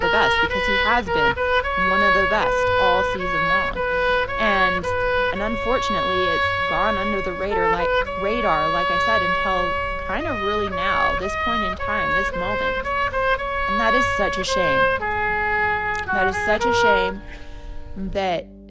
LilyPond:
\new Staff \with { instrumentName = "oboe" } { \time 4/4 \tempo 4 = 112 ais'4 b'4 ais'8 b'8 cis''4~ | cis''8 b'4. cis''4 b'4 | cis''4 b'4 cis''2~ | cis''2 a'8 b'8 cis''4~ |
cis''2. dis''4 | cis''4 dis''4 cis''4 c''4 | cis''8 c''8 cis''2 c''4 | gis'2 fis'8 gis'8 ais'4 | }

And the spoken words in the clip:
the best because he has been one of the best all season long. And and unfortunately, it's gone under the radar like radar like I said until kind of really now, this point in time, this moment. And that is such a shame. That is such a shame that